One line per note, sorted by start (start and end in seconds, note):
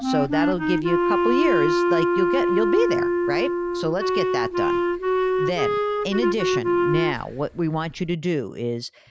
0.00 0.26 C4
0.28 0.54 D4
0.55 0.81 D#4
0.81 3.97 F4
3.97 4.50 F#4
4.51 4.99 F4
4.99 5.51 F#4
5.54 6.07 G#4
6.09 6.20 F#4
6.20 6.33 F4
6.36 6.61 F#4
6.61 7.13 F4